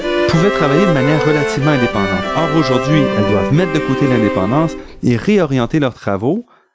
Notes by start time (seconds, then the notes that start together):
0.00 D4 F4 B4 D5
0.30 C4 G4 C5 E5
0.94 B3 A4 F#5
1.28 A3
1.59 B3 G4 D5 G5
1.91 G3 F#5
2.22 C4 E5
2.55 C5
2.86 G3 D5
3.22 B4
3.53 C4 D#4 G4 C5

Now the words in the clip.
pouvaient travailler de manière relativement indépendante. Or, aujourd'hui, elles doivent mettre de côté l'indépendance et réorienter leurs travaux